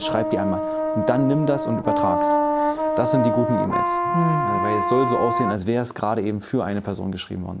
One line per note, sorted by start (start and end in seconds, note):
0.00 1.83 D#4
1.83 2.76 D4
2.76 3.68 D#4
3.70 5.55 F4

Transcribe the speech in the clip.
Schreib die einmal und dann nimm das und übertrag's. Das sind die guten E-Mails. Mhm. Weil es soll so aussehen, als wäre es gerade eben für eine Person geschrieben worden